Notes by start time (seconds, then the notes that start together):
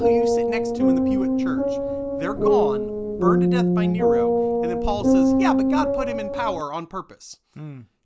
0.00 A#3
0.79 C4
1.56 C#4
2.39 G#3
3.19 F3
3.98 A#3
5.03 C4
5.79 C#4